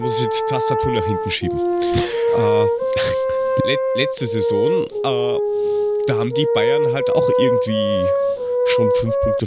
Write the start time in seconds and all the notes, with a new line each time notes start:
0.00 A4
1.41 F4
2.09 A#4
2.78 C5
4.18 A#4
4.91 G#4
6.30 A#4
6.96 B4
7.66 C#5
8.36 B4
9.05 C#5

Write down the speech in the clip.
muss ich die Tastatur nach hinten schieben. äh, let, letzte Saison, äh, da haben die Bayern halt auch irgendwie schon fünf Punkte